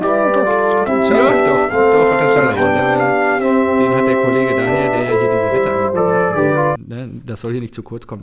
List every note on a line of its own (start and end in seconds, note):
0.00 0.85 G3
0.00 0.43 G4
0.00 0.45 B4
0.00 0.85 D5
0.45 0.86 F4
0.45 0.87 A4
0.85 1.27 C4
0.85 1.27 E4
0.85 1.69 G4
0.85 1.70 E5
1.27 1.70 B3
1.27 1.69 D4
1.69 2.55 A3
1.69 2.57 C4
1.69 2.53 A4
1.69 2.54 F5
2.55 3.39 B3
2.55 3.40 D4
2.55 5.10 G4
2.55 2.98 G5
2.99 3.40 F5
3.39 4.65 C4
3.39 4.63 C4
3.39 5.93 E5
4.63 5.07 B3
4.63 5.06 D4
5.07 5.49 A3
5.07 5.92 E4
5.07 6.35 C5
5.50 5.92 G3
5.92 6.33 F3
5.92 6.35 A4
5.92 6.76 D5
6.33 6.76 D3
6.33 6.56 G4
6.33 6.76 B4
6.56 6.76 F4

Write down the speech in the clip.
Ja, doch, Potenzial. Ja, doch, doch. Potenzial, genau, der, den hat der Kollege Daniel, der ja hier diese Wette angeboten hat. Also, ne, das soll hier nicht zu kurz kommen.